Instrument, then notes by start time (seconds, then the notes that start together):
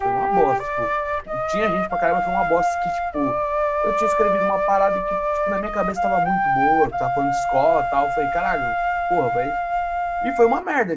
flute
0.00 G4
0.59 D5
1.26 D#5
1.89 F5
3.13 D5
5.62 D#5
5.95 F5
6.24 G5
6.91 F5